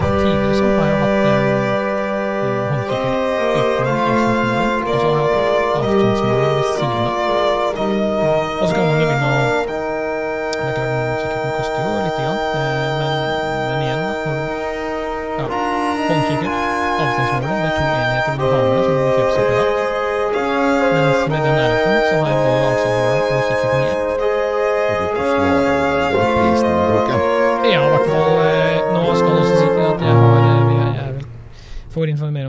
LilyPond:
<<
  \new Staff \with { instrumentName = "violin" } { \time 4/4 \tempo 4 = 62 d''2. dis''4 | f''4 d''4 dis''4 d''4 | dis''4 f''4 g''2~ | g''1 |
ais''4 gis''4 g''4 dis''4~ | dis''4 f''4 g''4 gis''4~ | gis''4 dis''4 f''4. dis''8 | cis''8 c''8 cis''4 c''4 ais'4 | }
  \new Staff \with { instrumentName = "horn" } { \time 4/4 b'2. c''4~ | c''4 ais'2.~ | ais'1~ | ais'1~ |
ais'2. c''4~ | c''4 cis''8 c''8 ais'4 c''4~ | c''2 cis''4 c''4 | ais'2 a'4 f'4 | }
  \new Staff \with { instrumentName = "trombone" } { \time 4/4 g'1 | f'2 g'4 f'4 | dis'4. d'8 dis'2~ | dis'1 |
f'8 dis'8 f'4 dis'4 g'4 | gis'2 dis'2~ | dis'4 gis'2 f'4~ | f'4 fis'8 dis'8 c'8 cis'16 dis'16 cis'4 | }
  \new Staff \with { instrumentName = "double bass" } { \time 4/4 g2. c'8 ais8 | a4 ais8 gis8 g8 gis8 ais8 gis8 | g8 dis8 ais4 dis2~ | dis2. dis'4 |
d'2 dis'4 c'4 | gis4 cis'4 dis'4 gis4~ | gis2 cis'4 a4 | ais4 dis4 f4 ais,4 | }
>>